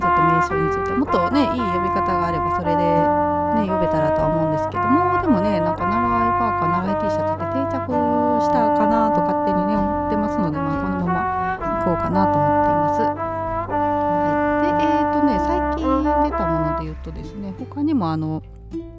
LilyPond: \new Staff \with { instrumentName = "trombone" } { \time 4/4 \tempo 4 = 114 f'4 g'4 f'8 e'8 f'4~ | f'4 d'2 dis'4~ | dis'4 f'4 dis'4 f'4~ | f'4 dis'4 e'4 d'4~ |
d'1 | cis'4 fis'4 e'4 d'4~ | d'4 e'4 d'2~ | d'2 c'8 d'8 e'4 | }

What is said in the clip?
ちょっと名称についてはもっとねいい呼び方があればそれで、ね、呼べたらとは思うんですけどもでもねなんか習いパーカー習い T シャツって定着したかなと勝手にね思ってますので、まあ、このまま 行こうかなと思っています。はい、でえっ、ー、とね最近出たもので言うとですね他にもあの